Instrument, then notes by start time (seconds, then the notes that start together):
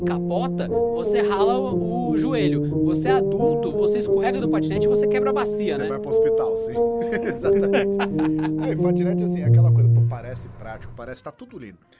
tuba
0.00 F3
0.71 A#3
1.03 G#3
1.36 G3
1.71 F3
2.03 D#3
2.36 D3
2.71 D#3
3.05 G3
3.39 A#3
3.72 G#3
4.07 G3
4.40 D#3
4.74 G#3
6.08 A3
6.74 A#3
7.43 G3
8.11 D#3
8.77 F3
9.44 A#2